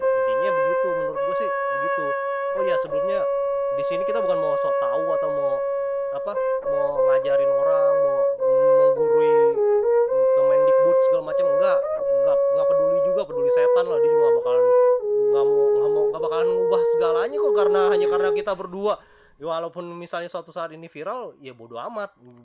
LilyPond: \new Staff \with { instrumentName = "horn" } { \time 4/4 \tempo 4 = 104 c''2 cis''2~ | cis''8 c''8 cis''2.~ | cis''2. c''8 cis''8 | c''8 cis''2 c''4 ais'8~ |
ais'8 gis'8 ais'8 c''2 cis''8~ | cis''8 dis''16 cis''2~ cis''16 b'4 | ais'4 b'4 gis'2 | ais'2 gis'2 | }